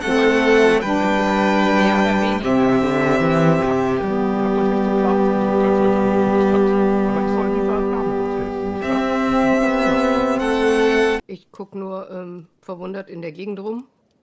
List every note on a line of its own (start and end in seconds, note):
0.00 0.82 A3
0.00 0.82 C4
0.00 0.80 A4
0.00 0.80 F#5
0.80 2.42 G3
0.80 2.41 D4
0.80 2.40 B4
0.80 2.41 G5
2.41 2.81 C3
2.41 4.00 C4
2.41 10.39 G4
2.41 4.02 E5
2.81 3.19 D3
3.19 3.59 E3
3.63 4.01 C3
4.01 8.81 G3
4.01 8.81 B3
4.01 8.81 D5
8.81 11.20 C4
8.81 9.61 C4
8.81 10.39 E5
9.61 10.40 B3
10.39 11.20 A3
10.39 11.19 A4
10.39 11.19 F#5